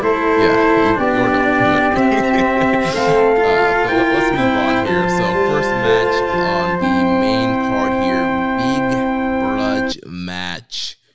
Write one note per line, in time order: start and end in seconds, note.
0.00 0.97 A3
0.00 0.94 E4
0.00 0.98 A4
0.00 0.99 C5
0.94 1.93 B3
0.94 1.91 D4
0.94 2.92 G4
0.94 1.96 D5
1.93 2.90 C4
1.93 3.36 C4
1.93 2.92 E5
2.93 3.90 A3
2.93 3.88 A4
2.93 3.88 F5
3.36 4.32 F4
3.88 4.36 E4
3.88 4.36 A#4
3.88 4.84 G5
4.36 4.85 C4
4.36 4.84 E4
4.36 9.92 C5
4.85 5.33 F3
4.85 6.78 F4
4.85 6.79 A5
5.33 5.81 G3
5.82 6.30 A3
6.31 6.80 F3
6.78 9.92 C4
6.78 9.92 E4
6.78 9.92 G5